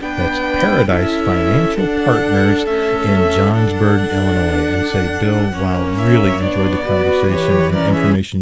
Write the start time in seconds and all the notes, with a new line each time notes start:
0.00 B3 D4 B4 G5
0.86 C#4 E4 A4 E5
1.77 D4 F#5
2.66 A3 C#4 E5
3.53 D4 F#5
5.52 A#3 C#4 C#5
5.97 E5
6.40 B3 D4 D5
6.84 F#4 B4
7.27 E3 G4 C#5
7.72 C#4 A#4 D5
7.92 G#4 E5